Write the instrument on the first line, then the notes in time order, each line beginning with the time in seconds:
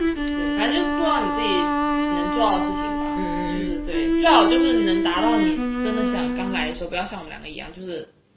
viola
0.00 E4
0.16 D4
3.93 E4
5.16 D#4
5.56 B3